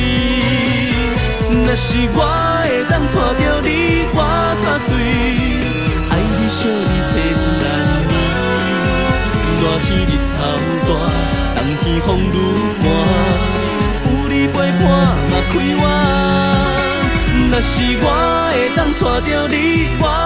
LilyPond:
\new Staff \with { instrumentName = "cello" } { \time 4/4 \tempo 4 = 101 c'4. ais8 a4 ais4 | dis'8 d'8 c'4 ais4 gis4 | ais4 dis2~ dis8 dis'8~ | dis'4 d'8 c'8 b8 c'4 gis8~ |
gis8 cis'4 c'4 cis'4 ais8~ | ais8 gis4 g4 gis4 cis8~ | cis8 f4 cis8 fis2 | fis'8 e'8 dis'8 cis'8 b4 cis'4 | }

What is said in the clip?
若是我会当带着你，我绝对爱你惜你千万年。热天日头大，冬天风愈寒，有你陪伴嘛开我。若是我会当娶着你，我